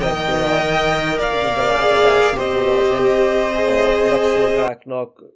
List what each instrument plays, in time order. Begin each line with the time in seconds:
0.00 cello D#3, viola A#4, violin D#5 G5
1.18 cello A#3, violin D5 F5
1.79 viola G#4
2.34 cello C4, viola G4, violin C5 D#5
3.54 viola G#4